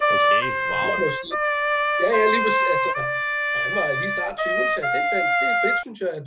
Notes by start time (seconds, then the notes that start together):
0.00 D5
0.41 C5
1.31 D5
2.12 C5
2.94 D5
4.37 D#5
4.82 F5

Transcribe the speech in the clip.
Altså, okay, wow. Ja, ja, lige præcis. Altså, og han var lige start 20'erne, så det fandt, det er fedt, synes jeg, at